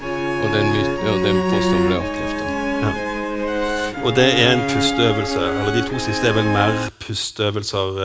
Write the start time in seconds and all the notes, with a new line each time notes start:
0.00 C#3 F4 C#5 G#5
0.96 F#3 F#4 A#5
1.49 F4
1.94 G#3 D#4 G#5
2.45 C#4
2.94 D#4 C5
3.47 F#5
3.92 C#3 C#4 G#4 F5
4.92 C#4
5.41 F#5
5.90 C4 D#4 G#5